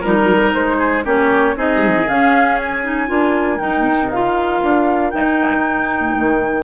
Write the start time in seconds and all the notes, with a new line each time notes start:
0.00 G3 D#4 A#4
0.53 G#3 C5
0.78 G#4
1.04 A#3 C#4 G4 C#5
1.55 C4 D#4 G#4 D#5
2.08 C#4 F5
2.58 G#5
2.83 D#4
3.07 D4 F4 A#4
3.57 D#4 G5
4.10 F4 F5
4.62 D4
5.10 D#4 G5
6.18 D#3